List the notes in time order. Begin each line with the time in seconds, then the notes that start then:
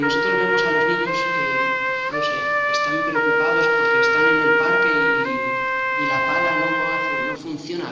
0.01 A#4
1.06 C5
2.11 D5
3.14 A#4
5.24 C5